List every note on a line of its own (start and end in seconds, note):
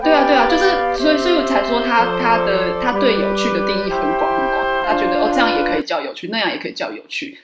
0.00 0.97 B3
0.00 1.94 G4
0.00 0.99 D5
0.00 0.48 G5
0.48 0.97 F5
0.98 1.98 C4
0.98 2.92 C5
0.98 1.94 E5
1.94 2.91 F3
1.94 2.91 A4
1.94 3.89 D5
2.91 3.87 G3
2.91 4.85 G4
2.91 3.89 B4
3.89 4.85 E4
3.89 5.34 C5
3.89 4.82 G5
4.82 5.82 D4
4.82 5.82 F4
4.82 5.79 F5
5.34 5.82 B4